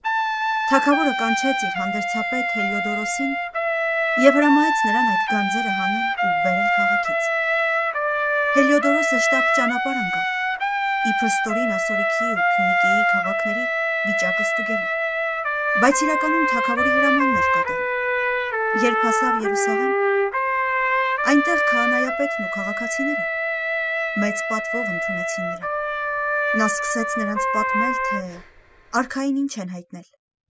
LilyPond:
\new Staff \with { instrumentName = "trumpet" } { \time 4/4 \tempo 4 = 68 a''4 g''4 f''2 | e''4 a''4 g''4 f''4 | e''4 d''4 e''4 fis''4 | g''4 e''4 f''4 e''4~ |
e''4. d''8 c''4 d''8 c''8 | b'4 a'4 g'4 c''4 | d''4 e''2.~ | e''4 d''2 c''4 | }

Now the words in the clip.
Թակավորը կանչեց իր հանդերձապետ Հելիոդորոսին եւ հրամայեց նրան այդ գանձերը հանել ու բերել քաղաքից։ Հելիոդորոսը շտապ ճանապարհ ընկավ, իբր ստորին ասորիքի ու Փյունիկեի քաղաքների վիճակը ստուգելու։ Բայց իրականում թակավորի հրամանն էր կատարում։ Երբ հասավ Երուսաղեմ, այնտեղ քահանայապետն ու քաղաքացիները մեծ պատվով ընդունեցին նրան։ Նա սկսեց նրանց պատմել, թե արքային ինչ են հայտնել,